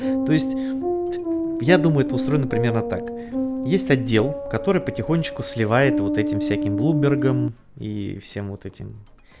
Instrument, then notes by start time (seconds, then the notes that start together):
tuba
0.00 C4
0.81 F4
1.23 E4
1.66 D4
2.08 C4
2.49 A#3
3.31 C4
4.16 C#4
5.83 D4